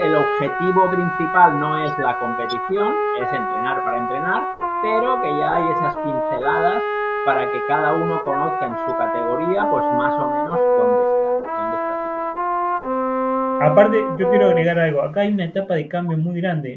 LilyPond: \new Staff \with { instrumentName = "trombone" } { \time 4/4 \tempo 4 = 131 gis'4 fis'2.~ | fis'2 gis'4 fis'4~ | fis'2 f'4 fis'4 | f'4 dis'4 gis'2~ |
gis'2 fis'4 e'4~ | e'4 d'2 b4~ | b4 e'2 f'4 | c'2. b4 | }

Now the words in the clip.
El objetivo principal no es la competición, es entrenar para entrenar, pero que ya hay esas pinceladas para que cada uno conozca en su categoría, pues más o menos dónde está, dónde está situado. Aparte, yo quiero agregar algo. Acá hay una etapa de cambio muy grande.